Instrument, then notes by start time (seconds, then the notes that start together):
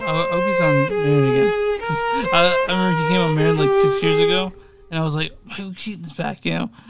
violin
0.00 C5
0.89 G#4
1.79 A#4
2.23 C5
2.69 A#4
3.37 G#4
3.58 G4
4.01 G#4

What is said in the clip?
I hope he's on Maron again, because I, I remember he came on Maron like six years ago, and I was like, Michael Keaton's back, you know.